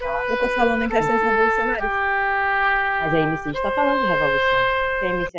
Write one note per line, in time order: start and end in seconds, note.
0.00 0.88 B4
0.89 1.78 A4
1.78 3.53 G4
3.53 5.29 C5